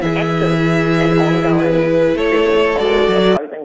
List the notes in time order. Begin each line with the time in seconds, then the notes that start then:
0.00 E3 E4 G#4 E5
1.58 B4
2.14 A3 A4 C#5
2.78 G#3 F#4 D5
3.08 F#3